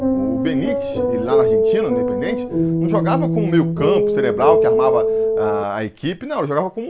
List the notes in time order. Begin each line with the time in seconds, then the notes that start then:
0.00 C4
0.63 C#4
0.95 B3
1.28 A3
1.88 B3
2.51 E3
3.76 G#3
4.40 A3